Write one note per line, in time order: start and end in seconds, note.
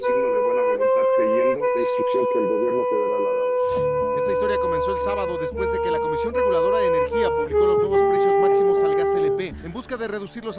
0.00 0.78 B4
0.78 1.56 C5
1.59 5.54 B4
5.54 6.31 A#4
6.31 7.08 B4
7.08 7.47 A#4
7.48 7.88 G#4
7.88 9.46 G4